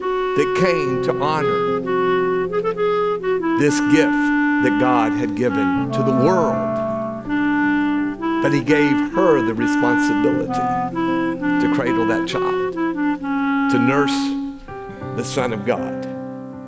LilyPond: \new Staff \with { instrumentName = "clarinet" } { \time 4/4 \tempo 4 = 132 fis'2. gis'4 | fis'4. gis'16 a'16 gis'4 fis'8 e'8 | d'1 | cis'4 a2. |
d'2 e'4 d'4 | e'4 d'2 b4 | e'4 d'4 e'4 fis'4 | e'8 d'8 cis'2. | }